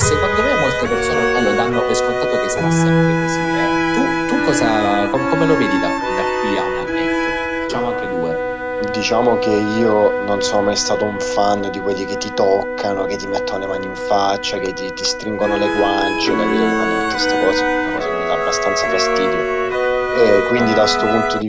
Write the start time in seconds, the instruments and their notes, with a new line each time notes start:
0.00 double bass G#3, clarinet G#4, trumpet B4, violin D#5
0.83 double bass A#3, clarinet F#4, trumpet C#5, violin F#5
1.71 double bass B3, trumpet B4, violin D#5
2.56 double bass E3, clarinet E4, violin G#5
3.44 double bass E4
4.28 double bass D4
5.14 double bass C#4, trumpet C#5, violin A5
5.98 double bass D#4, clarinet F#4, trumpet B4
6.85 double bass E4, clarinet E4, violin G#5
7.71 double bass B3, clarinet D#4, violin F#5
15.40 double bass G#3, clarinet E4, violin G#5
16.25 double bass A3, trumpet C#5, violin F#5
17.12 double bass B3, clarinet D#4, trumpet B4
17.99 clarinet G#4, trumpet C#5, violin E5
18.85 double bass A#3, clarinet F#4
19.70 double bass B3, trumpet B4, violin D#5
20.12 double bass A#3
20.54 double bass G#3, clarinet B3, violin E5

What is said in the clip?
secondo me molte persone ormai lo danno per scontato che sarà sempre così. Eh. Tu, tu cosa, com, come lo vedi da, da, qui a un annetto? Facciamo anche due. Diciamo che io non sono mai stato un fan di quelli che ti toccano, che ti mettono le mani in faccia, che ti, ti stringono le guance, capito? Che fanno tutte queste cose, una cosa che mi dà abbastanza fastidio. E quindi da questo punto di